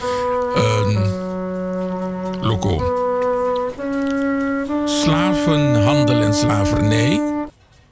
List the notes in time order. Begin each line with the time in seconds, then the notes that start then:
0.00 B3
0.94 F#3
2.77 B3
3.77 C#4
4.67 D4